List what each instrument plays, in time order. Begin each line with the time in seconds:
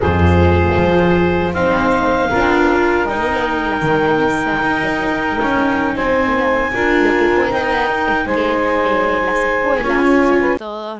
0.00 double bass F2, viola F4, saxophone G#4, clarinet C5
0.76 double bass F3
1.53 double bass C4, viola D#4, saxophone C5, clarinet F5
2.29 double bass D4, viola F4, saxophone A#4
3.08 double bass D#4, viola D#4, clarinet G5
3.81 double bass D#3
4.62 double bass D#4
5.40 double bass C#4
5.95 double bass C4, saxophone C5, clarinet G#5
6.73 double bass D4, viola F4, saxophone A#4
7.49 viola D#4, double bass D#4, clarinet G5
8.25 double bass G#3, saxophone C5, clarinet G#5
9.81 double bass C#4, viola F4, saxophone C#5
10.39 saxophone B4